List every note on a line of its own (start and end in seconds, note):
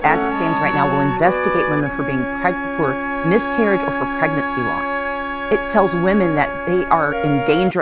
0.00 0.32 A3
0.00 0.63 C#4
0.00 1.20 C#5
0.00 0.30 F#5
0.30 0.62 G#3
0.30 1.23 A5
0.62 1.22 F#3
0.62 1.83 F#4
1.20 1.84 B3
1.20 1.82 D5
1.20 7.11 G#5
1.83 7.71 C#4
1.83 7.08 F4
1.83 7.71 C#5
7.08 7.70 A#4
7.08 7.71 F5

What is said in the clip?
as it stands right now, will investigate women for being preg- for miscarriage or for pregnancy loss. It tells women that they are in danger